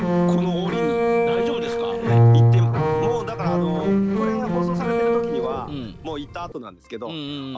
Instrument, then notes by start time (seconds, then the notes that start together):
double bass
0.00 F3
0.71 A#3
2.06 A#2
2.76 D#3
3.43 F3
3.82 G3
4.14 A3
4.47 F3
4.82 A#3